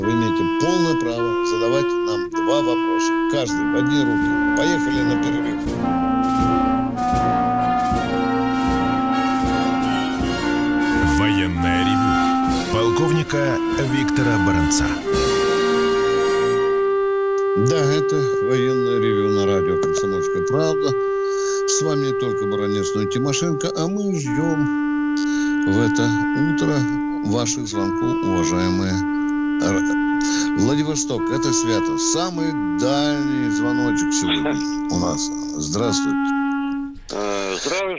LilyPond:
\new Staff \with { instrumentName = "clarinet" } { \time 4/4 \tempo 4 = 52 e'4 f'4 e'4 d'4~ | d'4 c'4 b4 c'4~ | c'4 d'4 c'4 f'8 e'8 | d'4 g'2.~ |
g'1~ | g'4 d'2. | e'4 d'2 e'4 | d'2. cis'4 | }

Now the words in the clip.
Вы имеете полное право задавать нам два вопроса. Каждый в одни руки. Поехали на перерыв. Военная ревю. Полковника Виктора Баранца. Да, это военное ревю на радио «Комсомольская правда». С вами не только Баранец, но и Тимошенко. А мы ждем в это утро ваших звонков, уважаемые Владивосток, это свято. Самый дальний звоночек сегодня у нас. Здравствуйте. Э, здравия